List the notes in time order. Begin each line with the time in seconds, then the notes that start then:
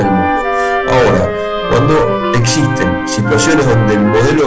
0.00 B3 D4 D5 G5
0.41 G4 F5
0.81 C4 D#5
1.21 G#3 G#4 C5
1.61 F3 D5
2.00 G3 G4 B4
2.20 F4
2.39 C3 D#4 G4 C5
3.22 D4 F4
3.60 C4 D#4 G4
4.02 F4 G#4